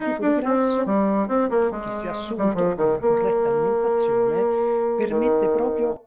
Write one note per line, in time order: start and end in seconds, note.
0.00 0.20 D#4
0.21 0.42 D4
0.44 0.85 C4
0.85 1.28 G3
1.28 1.49 C4
1.50 1.70 A#3
1.70 2.34 G#3
2.37 2.54 G3
2.54 2.75 F3
2.76 2.98 D#3
3.01 5.09 A#3
5.09 5.94 D#3